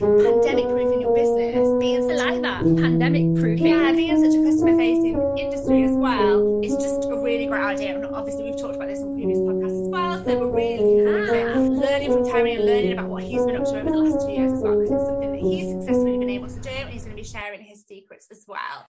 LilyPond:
\new Staff \with { instrumentName = "tuba" } { \time 4/4 \tempo 4 = 117 gis8 ais8 b4 ais4 b4~ | b4 e2 e'4 | dis'4 e'4 cis'4 c'4 | gis4 cis'2.~ |
cis'2 fis2 | b8 ais8 gis4 ais8 c'8 cis'8 b8 | ais8 gis8 fis4 b8 cis'8 dis'8 cis'8 | c'8 gis8 cis'4 fis4 b4 | }